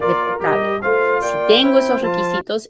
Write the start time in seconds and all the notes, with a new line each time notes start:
0.00 A#3 F4 A#4 D5
0.39 G3 G4 D#5
0.81 A3 F4 C5 F5
1.21 A#3 D5 G5
1.61 C4 E4 C5
2.01 F3 F4 A5